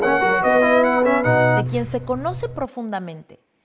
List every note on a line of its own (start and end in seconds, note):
0.00 0.21 A#3
0.00 0.20 C#4
0.00 0.20 C#5
0.00 0.43 F#5
0.20 0.43 F#3
0.20 0.61 F#4
0.20 0.41 A#4
0.41 1.24 B3
0.41 1.64 B4
0.41 0.83 D#5
0.61 1.02 E4
0.83 1.04 F#5
1.03 1.23 C#4
1.03 1.23 E5
1.23 1.66 B2
1.23 1.64 D#4
1.23 1.64 F#5